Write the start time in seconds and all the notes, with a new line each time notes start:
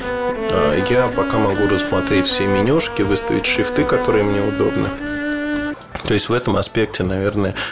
0.00 B3
0.35 A3
0.74 B3
1.12 C#4
1.52 D4
1.90 C#4
2.28 B3
2.68 A#3
3.45 B3
4.21 C#4
4.98 D4